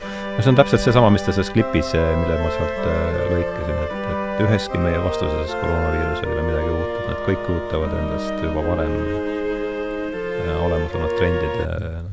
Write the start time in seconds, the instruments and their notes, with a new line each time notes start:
0.00 bassoon G3, cello G4, violin B4, clarinet D5
1.55 bassoon C4, violin C5, clarinet E5
1.95 bassoon B3
2.34 bassoon A3, cello A4
2.75 bassoon G3
3.10 bassoon F3, clarinet D5
3.89 bassoon G3, cello G4, violin B4
4.67 bassoon C4, violin C5, clarinet D#5
5.06 bassoon A#3
5.46 bassoon A3, cello F4, clarinet F5
6.22 bassoon A#3, violin A#4, clarinet D5
7.03 bassoon G#3
7.79 bassoon G3, cello D#4, clarinet D#5
8.57 bassoon G#3, violin G#4, clarinet C5
10.12 bassoon F3, cello F4, violin A4
10.89 bassoon A#3, violin A#4, clarinet C#5